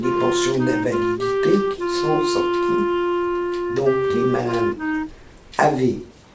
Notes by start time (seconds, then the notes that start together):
0.00 F4
0.56 D#4
0.89 F4
1.17 G4
1.77 F4
3.82 G4
4.44 F4
4.75 D#4